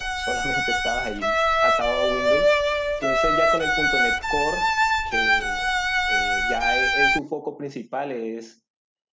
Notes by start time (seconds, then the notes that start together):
0.00 F#5
1.21 E5
1.81 D5
3.01 E5
3.60 F#5
4.22 A5
5.11 G5
5.40 F#5
6.60 G5